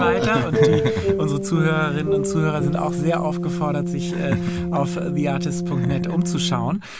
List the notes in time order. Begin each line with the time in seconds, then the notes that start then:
0.00 A#3
0.53 A3
1.02 G3
1.53 F3
2.05 G3
2.59 F3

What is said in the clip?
weiter und die, unsere Zuhörerinnen und Zuhörer sind auch sehr aufgefordert, sich äh, auf theartist.net umzuschauen